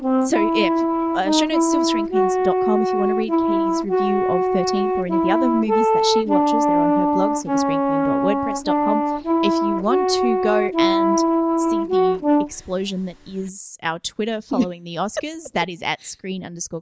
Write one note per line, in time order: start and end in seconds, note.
0.00 0.30 C4
0.30 1.19 E4
1.22 1.48 D#4
1.48 2.07 E4
2.07 3.25 F#4
3.25 3.84 E4
3.85 5.04 F#4
5.05 5.65 E4
5.66 6.24 A4
6.24 7.42 D4
7.42 8.61 C#4
8.61 9.21 D4
9.21 9.80 E4
9.84 10.70 F#4
10.70 11.86 E4
11.86 12.16 F#4
12.19 12.49 D4